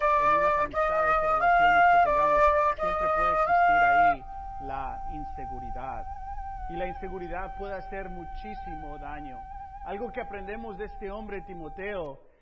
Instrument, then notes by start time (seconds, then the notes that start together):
flute
0.00 D5
0.72 D#5
1.40 F5
2.05 D5
2.77 D#5
3.46 F5
4.13 G5